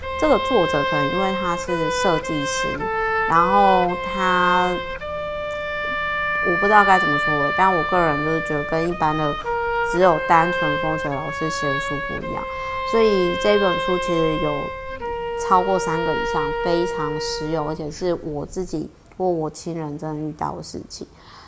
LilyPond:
\new Staff \with { instrumentName = "oboe" } { \time 4/4 \tempo 4 = 108 c''2. b'4 | c''4 a'4 b'4 c''4~ | c''4 d''2.~ | d''1 |
dis''4 ais'4 c''2 | cis''2 c''2~ | c''2. ais'4~ | ais'1 | }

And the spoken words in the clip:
这个作者可能因为他是设计师，然后他。我不知道该怎么说，但我个人就是觉得跟一般的只有单纯风水老师写的书不一样，所以这本书其实有超过三个以上，非常实用，而且是我自己或我亲人真的遇到的事情，